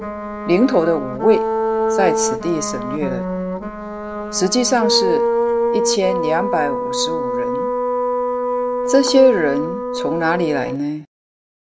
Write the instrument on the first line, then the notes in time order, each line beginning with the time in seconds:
bassoon
0.00 G#3
1.18 A3
2.39 G#3
2.99 F#3
3.59 G#3
4.78 A#3
5.98 B3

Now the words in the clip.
领头的五位。在此地省略了，实际上是一千两百五十五人。这些人从哪里来呢？